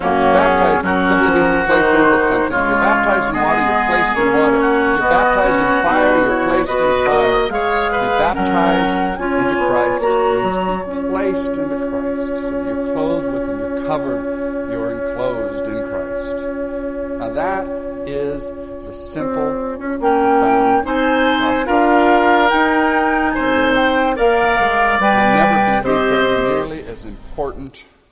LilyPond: <<
  \new Staff \with { instrumentName = "flute" } { \time 4/4 \tempo 4 = 72 fis'8 gis'8 ais'4 c''4 cis''4 | dis''4 cis''4 dis''8 cis''8 b'8 cis''8 | dis''4 f''4 fis''4 gis''4 | ais''4 gis''2.~ |
gis''1~ | gis''1 | g''4 gis''4 f''4 g''4 | gis''8 g''8 f''4 g''4 dis''4 | }
  \new Staff \with { instrumentName = "oboe" } { \time 4/4 cis'4 fis'2 f'4 | gis'4. fis'2~ fis'8 | b'8 dis''8 cis''8 b'8 ais'4 cis''4~ | cis''1~ |
cis''1~ | cis''1~ | cis''4 c''4 ais'2 | c''4 d''2 c''4 | }
  \new Staff \with { instrumentName = "clarinet" } { \time 4/4 ais8 b8 cis'4 dis'4 gis4 | b4 cis'4 b8 cis'8 dis'8 e'8 | fis'4 gis'4 cis'4 f'4 | fis'4 f'2.~ |
f'1~ | f'1 | cis'4 dis'4 f'4 dis'4~ | dis'4 ais'4 b'4 g'4 | }
  \new Staff \with { instrumentName = "bassoon" } { \time 4/4 fis,4 fis8 f8 dis4 cis4 | gis4 ais4 b4 b,4 | b8 ais8 gis4 fis4 cis'8 b8 | ais8 fis8 cis'2.~ |
cis'1~ | cis'2. c'8. cis'16 | ais4 c'4 d'4 dis'4 | c'4 ais8 gis8 g4 c'4 | }
>>